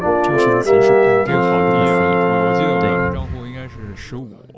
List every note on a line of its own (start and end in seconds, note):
0.00 0.33 A#3
0.00 0.33 D4
0.00 0.64 F4
0.00 0.63 D5
0.33 0.64 A3
0.33 0.65 C4
0.64 1.27 G3
0.64 1.28 A#3
0.64 1.27 G4
0.64 1.26 E5
1.26 3.17 F3
1.26 3.18 C4
1.26 3.19 A4
1.26 3.16 F5